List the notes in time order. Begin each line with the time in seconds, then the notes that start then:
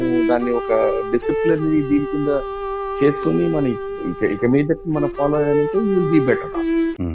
0.00 E4
0.39 G4
1.21 A4
1.58 G4
4.94 F4
5.15 G4
5.34 A4
5.74 G4
6.54 E4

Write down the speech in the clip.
దాన్ని ఒక డిసిప్లిన్ దీని కింద చేసుకుని మన ఇక ఇక మీద మనం follow అయ్యానంటే you will be better off